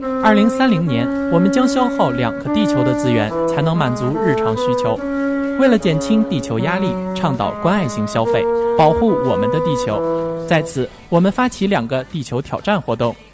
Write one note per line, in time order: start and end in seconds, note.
0.00 0.82 C4
0.85 2.44 C#4
2.44 3.27 D4
3.28 3.69 E3
3.73 4.12 G#3
4.12 4.53 A3
4.53 4.94 B3
4.95 5.78 C#4
5.78 6.57 C#3
6.57 7.39 F#3
7.40 8.22 G#3
8.23 9.05 A#3
9.06 9.88 B3
9.88 10.70 E3